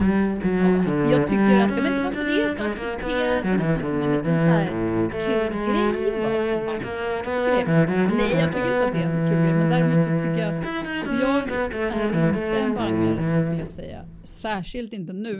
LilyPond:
\new Staff \with { instrumentName = "cello" } { \time 4/4 \tempo 4 = 141 g4 fis4 d4 g4 | cis'4 d'4 gis8 ais8 b4 | fis8 e8 d4 e4 a,4 | a4 gis4 a2 |
ais4 b4 e8 fis8 gis8 e8 | b4 e2.~ | e4 e'8 dis'8 cis'4 b8 a8 | gis8 e8 a4 a,4 e4 | }